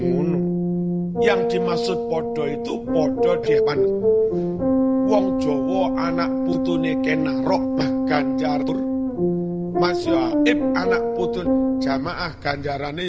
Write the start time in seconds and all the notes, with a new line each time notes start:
0.00 F3
1.14 A#3
2.87 C4
3.17 A#3
3.44 A3
3.75 G3
4.01 A3
4.30 F3
4.58 C4
9.16 F3
9.74 F4
10.04 E4
10.30 D4
10.59 C4
10.83 A#3
11.44 C4